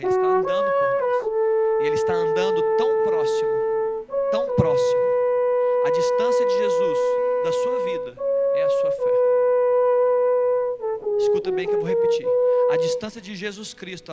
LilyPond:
\new Staff \with { instrumentName = "horn" } { \time 4/4 \tempo 4 = 147 fis'4 cis''4. b'8 a'4~ | a'1~ | a'2 cis''4 b'4~ | b'1~ |
b'1 | cis''2 b'2~ | b'2~ b'8 a'8 gis'4 | fis'8 gis'8 ais'4 b'2 | }